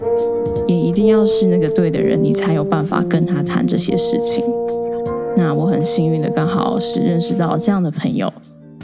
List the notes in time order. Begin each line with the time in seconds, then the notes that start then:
0.00 A#3
0.98 A3
1.94 G3
2.89 F3
3.88 A#3